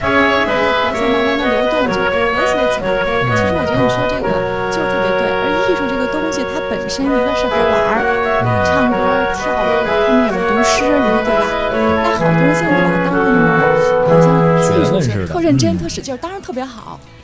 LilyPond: <<
  \new Staff \with { instrumentName = "clarinet" } { \time 4/4 \tempo 4 = 128 e''2. dis''4 | cis''4 dis''4 cis''4 dis''4~ | dis''4 cis''2.~ | cis''2. dis''4 |
e''4 fis''8 e''8 dis''4 cis''4 | dis''4 e''4 fis''8 e''8 dis''4 | e''8 dis''8 cis''4 b'4 cis''8 b'8 | a'2 gis'2 | }
  \new Staff \with { instrumentName = "oboe" } { \time 4/4 cis''4 b'4 cis''4. b'8 | ais'8 cis''4 b'8 ais'8 cis''4 b'16 ais'16 | b'4 ais'2.~ | ais'2. b'4~ |
b'4 cis''4 b'4 ais'4 | b'2 cis''4 b'4~ | b'4. a'8 gis'2 | fis'2 e'2 | }
  \new Staff \with { instrumentName = "trombone" } { \time 4/4 gis'2 fis'2~ | fis'1~ | fis'1~ | fis'1 |
gis'4 fis'2.~ | fis'4 gis'4 fis'2 | e'2. cis'4~ | cis'4 b2. | }
  \new Staff \with { instrumentName = "double bass" } { \time 4/4 cis'4 gis4 ais4 b4 | fis8 ais8 b4 fis8 ais8 b4 | b,4 fis2.~ | fis2. b4 |
ais8 gis8 ais4 b4 fis4 | b8 ais8 gis4 ais4 b8 a8 | gis4 a4 e4 f4 | fis8 e8 dis4 e2 | }
>>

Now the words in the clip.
然后通过这个和谐慢慢的流动，就和谐起来。嗯其实我觉得你说这个就是特别对，而艺术这个东西，它本身一个是好玩儿，嗯唱歌、跳舞、看电影、读诗，你说对吧？对但好多人现在都把它当做一门，好像技术似的特认真、嗯特使劲儿，当然特别好。